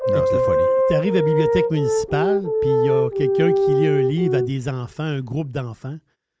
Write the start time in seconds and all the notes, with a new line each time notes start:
0.00 C5
1.03 A#4
1.73 A4
2.08 G4
2.44 A4
3.11 G4
4.16 F#4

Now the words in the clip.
Non, c'est la folie. Tu arrives à la bibliothèque municipale, puis il y a quelqu'un qui lit un livre à des enfants, un groupe d'enfants.